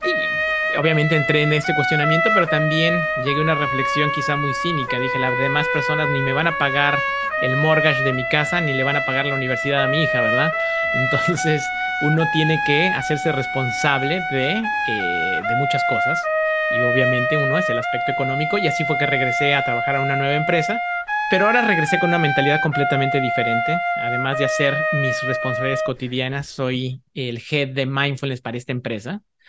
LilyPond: \new Staff \with { instrumentName = "trumpet" } { \time 4/4 \tempo 4 = 74 dis''4 e''4 fis''8 e''8 dis''4 | cis''2 b'2 | cis''4 dis''4 e''2 | dis''4 e''4 fis''4 gis''4 |
fis''2 gis''8 fis''8 f''4 | dis''2 f''2~ | f''2 gis''4 g''4 | f''2 dis''2 | }